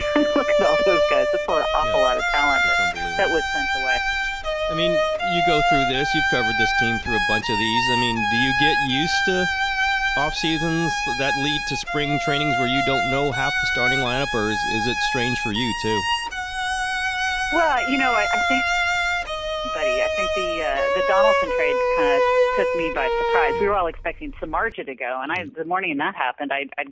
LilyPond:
\new Staff \with { instrumentName = "violin" } { \time 4/4 \tempo 4 = 81 d''2 dis''4 f''4 | g''2 dis''4 f''4 | g''4. gis''8 ais''4 gis''4 | g''2 gis''2 |
f''2 fis''4 gis''4~ | gis''4 ais''4 fis''2 | f''2 dis''2 | cis''4 b'2 ais'4 | }